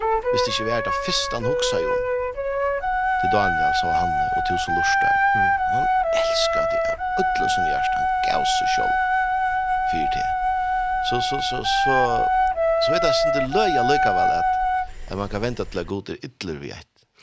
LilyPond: \new Staff \with { instrumentName = "flute" } { \time 4/4 \tempo 4 = 129 a'8 b'8 cis''2 b'4~ | b'4 cis''4 fis''2~ | fis''2 g''2 | fis''4 e''2 fis''4~ |
fis''1~ | fis''1~ | fis''4 g''4 fis''4 e''4~ | e''4 fis''2. | }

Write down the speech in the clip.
Hvis det ikke var det første han hoksa jo om. Til Daniel, som var han, og til som lustar. Mm. Han elskar det av ødlen som gjørst, Han gav seg selv for det. Så, så, så, så, så vet jeg ikke løy allikevel at, at man kan vente til at god er ytler vi et,